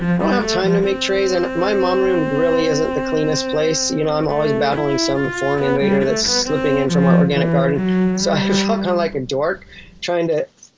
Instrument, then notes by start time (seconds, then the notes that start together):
cello
0.00 F3
0.20 G3
0.41 A3
0.63 F3
0.83 C4
4.29 A3
4.75 E4
5.16 F4
5.59 B3
5.80 G3
6.03 A3
6.27 B3
6.45 C4
6.88 F3
7.32 E3
7.76 F#3
8.20 G3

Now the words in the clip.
I don't have time to make trays, and my mom room really isn't the cleanest place. You know, I'm always battling some foreign invader that's slipping in from our organic garden, so I felt kind of like a dork trying to